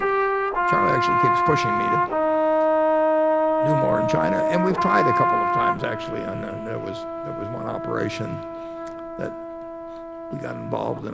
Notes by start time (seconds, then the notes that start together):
0.00 G4
0.55 F4
2.10 D#4
4.77 F4
5.76 E4